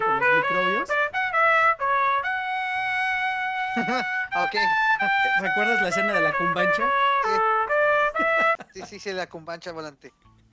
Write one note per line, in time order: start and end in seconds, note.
0.00 0.20 A4
0.20 0.42 B4
0.42 0.86 C#5
0.88 1.11 D5
1.13 1.32 F#5
1.32 1.77 E5
1.79 2.23 C#5
2.23 4.30 F#5
4.30 4.53 G5
4.55 4.99 A5
4.99 5.43 G5
5.44 5.88 F#5
5.90 6.12 E5
6.12 6.32 D5
6.32 6.54 C#5
6.57 6.79 D5
6.79 7.23 C#5
7.23 7.68 A4
7.68 8.12 D5
8.14 8.55 E5